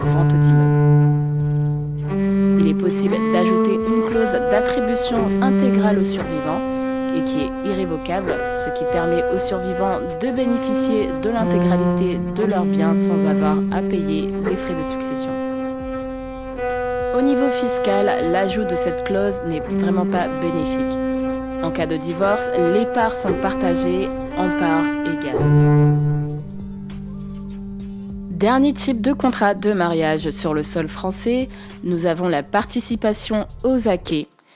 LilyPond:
\new Staff \with { instrumentName = "double bass" } { \time 4/4 \tempo 4 = 58 d2 g4 a4 | b4 g4 c'2 | b2 c'4 f4 | g2 c'2 |
b2. g8 c'8~ | c'4. b4 c'4 d'8~ | d'8 d4 g2~ g8~ | g1 | }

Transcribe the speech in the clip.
vente d'immeubles. Il est possible d'ajouter une clause d'attribution intégrale aux survivants et qui est irrévocable, ce qui permet aux survivants de bénéficier de l'intégralité de leurs biens sans avoir à payer les frais de succession. Au niveau fiscal, l'ajout de cette clause n'est vraiment pas bénéfique. En cas de divorce, les parts sont partagées en parts égales. Dernier type de contrat de mariage sur le sol français, nous avons la participation aux acquets.